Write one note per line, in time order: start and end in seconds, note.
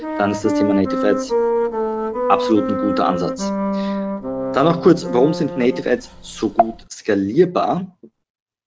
0.00 0.42 D#4
0.42 0.83 D4
0.83 1.25 C4
1.28 1.70 A#3
1.70 2.12 A3
2.12 2.53 B3
2.53 3.36 C4
3.37 4.20 G3
4.20 5.01 C3
5.01 5.84 F3